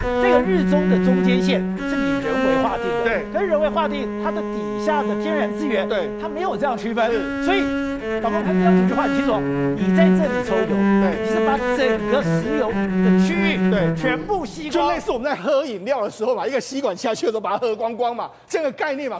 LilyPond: \new Staff \with { instrumentName = "cello" } { \time 4/4 \tempo 4 = 135 b4 fis2. | cis'4 c'4 ais4 gis4~ | gis1~ | gis1 |
cis'2 a8 gis8 fis4 | cis'4 cis4 fis4 b8 a8 | g4 a4 b8 a8 gis8 e8 | a8 g8 fis4 g8 fis8 e8 dis8 | }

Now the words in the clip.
这个日中的中间线是你人为划定的，对。可是人为划定，它的底下的天然资源，对，它没有这样区分。所以，导播看这张图就画很清楚，你在这里抽油，对，你是把整个石油的区域，对，全部吸光，就类似我们在喝饮料的时候嘛，一个吸管下去的时候把它喝光光嘛，这样的概念嘛。